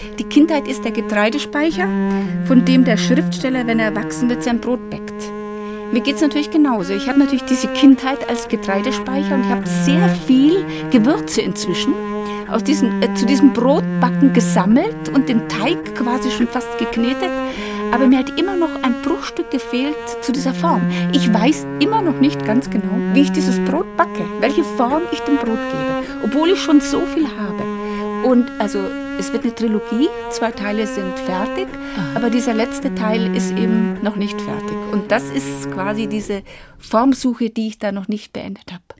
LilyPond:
\new Staff \with { instrumentName = "cello" } { \time 4/4 \tempo 4 = 53 gis4. g8 f4 dis4 | gis2 cis'8 c'8 ais8 gis8 | g8 f8 dis4 gis4 g4 | f4 dis4 gis8 ais8 c'8 gis8 |
cis'4 ais4 f4 cis4 | fis4 gis4 ais8 c'8 cis'4 | gis4 cis'4 ais4 c'4 | cis'4 fis4 gis4 cis4 | }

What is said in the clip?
die Kindheit ist der Getreidespeicher, von dem der Schriftsteller, wenn er erwachsen wird, sein Brot bäckt. Mir geht's natürlich genauso. Ich habe natürlich diese Kindheit als Getreidespeicher und ich habe sehr viel Gewürze inzwischen aus diesem, äh, zu diesem Brotbacken gesammelt und den Teig quasi schon fast geknetet. Aber mir hat immer noch ein Bruchstück gefehlt zu dieser Form. Ich weiß immer noch nicht ganz genau, wie ich dieses Brot backe, welche Form ich dem Brot gebe, obwohl ich schon so viel habe. Und also es wird eine Trilogie, zwei Teile sind fertig, Aha. aber dieser letzte Teil ist eben noch nicht fertig. Und das ist quasi diese Formsuche, die ich da noch nicht beendet habe.